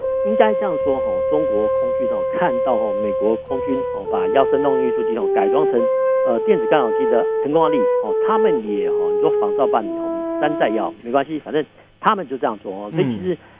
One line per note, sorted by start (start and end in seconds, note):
0.00 3.46 C5
3.47 4.04 B4
4.04 5.18 A4
5.18 5.76 G4
5.76 6.34 C5
6.34 7.49 A4
7.52 8.05 B4
8.05 8.63 A4
8.65 9.80 G#4
9.80 10.95 E4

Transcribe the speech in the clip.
应该这样说哈，中国空军哦看到哈美国空军哦把要生动运输机哦改装成呃电子干扰机的成功案例哦，他们也哈你说仿造办理哦山寨要没关系，反正他们就这样做哦，所以其实。